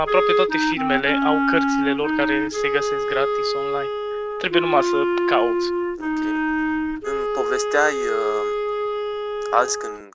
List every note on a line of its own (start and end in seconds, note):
0.05 0.48 G#4
0.48 0.73 D#4
0.75 1.00 C4
1.02 2.00 C#4
2.00 2.50 D#4
2.50 4.49 G#4
4.49 5.98 F4
5.98 6.98 D#4
7.01 10.00 G#4